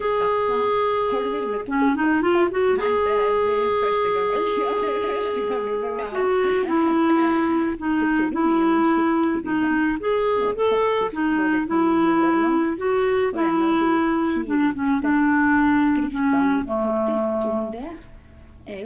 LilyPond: \new Staff \with { instrumentName = "clarinet" } { \time 4/4 \tempo 4 = 108 gis'2. cis'8 dis'8 | f'8 fis'8 gis'2.~ | gis'2. fis'4 | e'2 dis'4 e'4~ |
e'4 dis'4 gis'4 a'4 | dis'4 e'2 fis'4 | e'2 d'8 cis'8 d'4~ | d'4 cis'4 a2 | }